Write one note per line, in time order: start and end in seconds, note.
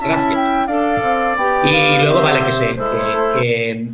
0.00 0.67 C#4
0.00 0.68 E4
0.00 0.67 E5
0.00 0.35 A5
0.35 0.67 G5
0.67 1.02 D4
0.67 1.37 A4
0.67 2.05 D5
0.67 1.36 F5
1.02 1.36 C4
1.36 2.05 B3
1.36 2.76 G4
1.36 1.71 G5
1.72 2.04 F5
2.04 2.74 C4
2.04 2.75 C5
2.04 2.73 E5
2.76 3.09 G#3
2.76 3.43 E4
2.76 3.43 A4
2.76 3.43 C5
3.09 3.43 A3